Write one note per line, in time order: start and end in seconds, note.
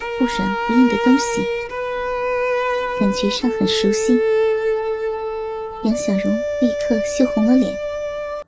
0.00 1.68 A#4
1.69 3.38 B4
3.41 5.90 A4
5.90 8.42 D5